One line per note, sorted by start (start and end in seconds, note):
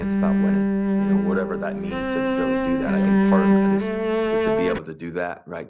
0.00 1.90 G3
1.90 2.86 C4
2.86 3.80 G3
3.80 4.75 A3